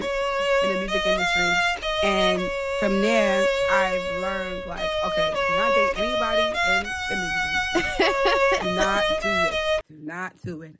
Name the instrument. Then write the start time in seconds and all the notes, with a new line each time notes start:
violin
0.01 C#5
0.87 D#5
1.17 F5
1.81 D#5
2.37 C#5
4.77 D#5
5.34 C#5
5.95 D#5
6.53 F5
6.84 F#5
8.01 C#5
8.61 D#5
9.21 E5
9.50 D#5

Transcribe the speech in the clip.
in the music industry, and from there, I've learned like, okay, do not date anybody in the music industry. do not do it. Do not do it.